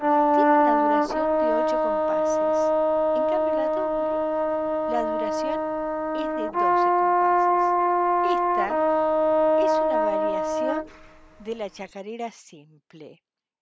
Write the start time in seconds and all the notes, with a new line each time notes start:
0.00 D4
1.10 D#4
6.53 F4
8.68 D#4